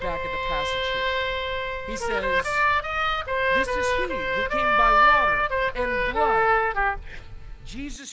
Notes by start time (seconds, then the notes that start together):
0.00 C5
2.00 A#4
2.21 C5
2.44 D5
2.82 D#5
3.26 C5
3.66 B4
4.09 C5
4.49 D5
5.49 C5
5.75 B4
6.14 A4
6.75 G4